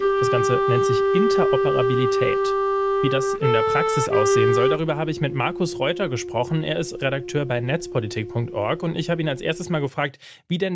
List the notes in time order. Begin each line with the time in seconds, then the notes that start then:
0.00 G4
3.40 A4
4.09 G4
4.77 F4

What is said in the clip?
Das Ganze nennt sich Interoperabilität. Wie das in der Praxis aussehen soll, darüber habe ich mit Markus Reuter gesprochen. Er ist Redakteur bei netzpolitik.org und ich habe ihn als erstes mal gefragt, wie denn